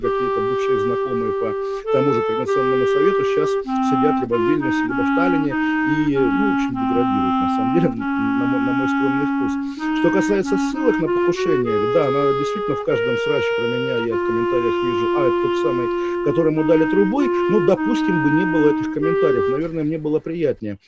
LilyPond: \new Staff \with { instrumentName = "clarinet" } { \time 4/4 \tempo 4 = 98 g'2. a'4 | g'2 c'4 f'8 dis'8 | cis'4 dis'4 cis'4 c'4~ | c'4 cis'2. |
dis'4 cis'8 dis'8 f'8 fis'8 gis'4~ | gis'4 ais'2 f'4~ | f'2. dis'4 | f'4 dis'2 g'4 | }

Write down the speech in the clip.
какие-то бывшие знакомые по тому же Координационному совету сейчас сидят либо в Вильнюсе, либо в Таллине и, ну, в общем, деградируют, на самом деле, на мой, на мой скромный вкус. Что касается ссылок на покушение, да, она действительно в каждом сраче про меня, я в комментариях вижу, а, это тот самый, которому дали трубой, ну, допустим, бы не было этих комментариев. Наверное, мне было приятнее.